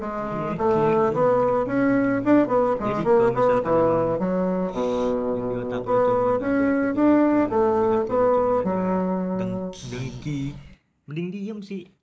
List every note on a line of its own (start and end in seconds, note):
0.00 0.56 G#3
0.57 1.12 A3
1.13 1.66 B3
1.66 2.21 C#4
2.24 2.47 D4
2.47 2.75 B3
2.79 3.04 G#3
3.04 3.31 A#3
3.34 3.62 B3
3.63 4.18 E3
4.18 4.71 F#3
4.71 5.83 B2
5.85 6.39 B3
6.39 6.95 C#4
6.95 7.49 D4
7.49 8.05 A3
8.08 8.63 B3
8.63 9.74 F#3